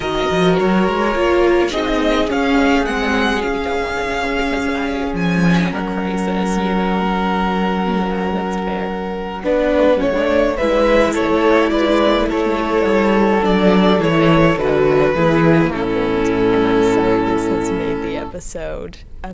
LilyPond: <<
  \new Staff \with { instrumentName = "violin" } { \time 4/4 \tempo 4 = 105 dis''4 cis''2 dis''4 | f''4 fis''4 f''2~ | f''4 gis''4 fis''2~ | fis''1~ |
fis''2~ fis''8 e''4 cis''8~ | cis''8 d''4 cis''2 d''8~ | d''8 cis''4 b'2 a'8~ | a'1 | }
  \new Staff \with { instrumentName = "violin" } { \time 4/4 ais'2. gis'4~ | gis'1~ | gis'2 ais'2~ | ais'1~ |
ais'8 b'4 cis''4 b'4 a'8~ | a'8 b'4 a'2~ a'8~ | a'2~ a'8 gis'4 e'8~ | e'1 | }
  \new Staff \with { instrumentName = "viola" } { \time 4/4 fis'2 f'4 dis'4 | cis'4 c'4 cis'2~ | cis'1~ | cis'1~ |
cis'8 d'4 cis'16 d'8. e'4.~ | e'2.~ e'8 d'8~ | d'8 e'4 fis'4 e'4 cis'8~ | cis'1 | }
  \new Staff \with { instrumentName = "cello" } { \time 4/4 dis8 f8 fis8 gis8 ais4 c'4 | cis'4 gis4 cis'2~ | cis'4 f4 fis2~ | fis1~ |
fis8 b4 a4 gis4 a8~ | a8 gis4 a4 g4 fis8~ | fis8 e4 d4 e4 a,8~ | a,1 | }
>>